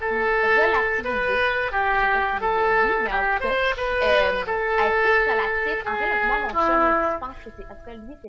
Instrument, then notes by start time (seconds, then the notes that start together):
oboe
0.00 A4
1.04 B4
1.71 G4
2.40 A4
3.10 G4
3.40 C5
3.76 B4
4.46 A4
5.84 G#4
6.52 E4